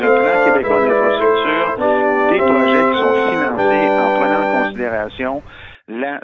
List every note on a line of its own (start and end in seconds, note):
0.00 0.59 A3
0.00 0.29 C4
0.00 0.61 C5
0.00 0.60 F5
0.32 0.61 D4
0.61 1.18 G#3
0.61 1.78 E4
0.61 1.20 B4
0.61 0.88 E5
0.88 1.18 D5
1.18 1.77 A3
1.18 1.80 A4
1.18 1.78 C5
1.77 2.36 B3
1.77 2.36 D4
1.77 2.96 G4
1.77 2.38 D5
2.36 3.54 C4
2.36 2.95 C4
2.36 2.93 E5
2.93 3.53 A3
2.93 3.54 A4
2.93 3.52 F#5
3.54 4.75 G3
3.54 4.73 D4
3.54 4.71 B4
3.54 4.74 G5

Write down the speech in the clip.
un plan québécois d'infrastructure des projets qui sont financés en prenant en considération la